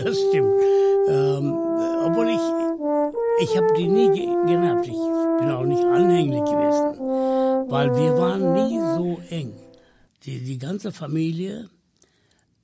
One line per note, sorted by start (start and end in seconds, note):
0.00 1.39 G4
1.39 2.77 E4
2.77 3.12 D4
3.14 3.47 A#4
3.47 3.82 A4
3.82 4.17 G4
4.17 4.87 F4
4.88 5.58 E4
5.58 6.25 F4
6.25 6.95 D4
6.97 7.66 C4
7.66 8.35 B3
8.36 8.70 C4
8.70 9.05 E4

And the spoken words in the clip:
Das stimmt. Ähm, obwohl ich, ich habe die nie genervt. Ich bin auch nicht anhänglich gewesen, weil wir waren nie so eng. Die, die ganze Familie